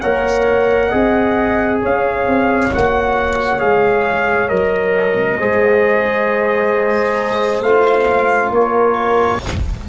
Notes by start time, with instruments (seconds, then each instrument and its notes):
0.00 tuba A#3, trombone A#4, horn C#5, trumpet F#5
0.88 tuba C4, trombone G#4, horn D#5
1.81 tuba C#4, horn C#5, trumpet F5
2.27 tuba C4
2.71 tuba A#3, trombone F#4, trumpet F#5
3.58 tuba G#3, trombone G#4, trumpet F5
4.48 tuba F#3, trombone A#4, trumpet D#5
5.38 tuba G#3, trombone G#4, horn C5
7.61 tuba A3, trombone F4, trumpet F5
8.50 tuba A#3, horn A#4, trumpet C#5